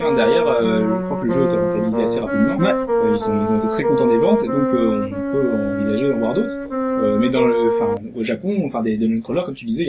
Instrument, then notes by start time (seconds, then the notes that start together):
bassoon
0.00 A#3
0.62 F#3
1.27 F3
1.90 A#2
2.25 C#4
2.58 C4
2.86 A#3
3.19 A3
3.82 A#3
4.45 C4
5.09 C#4
6.69 C4
7.35 A#3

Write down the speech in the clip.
Hein. Derrière, euh, je crois que le jeu a été rentabilisé assez rapidement. Ouais. Euh, ils sont ils ont été très contents des ventes, donc euh, on peut envisager d'en voir d'autres. Euh, mais dans le, enfin au Japon, enfin des des crawlers comme tu disais, il